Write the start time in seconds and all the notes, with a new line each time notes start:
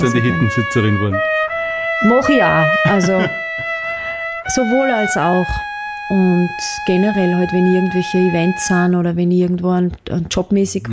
0.00 C#5
1.11 D#5
1.48 E5
2.22 D#5
2.95 E5
4.44 F#5
5.20 G#5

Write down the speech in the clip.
mehr dann so die. Hittensitzerin geworden? Mach ich auch. Also sowohl als auch. Und generell halt, wenn irgendwelche Events sind oder wenn ich irgendwo ein, ein jobmäßig Mhm.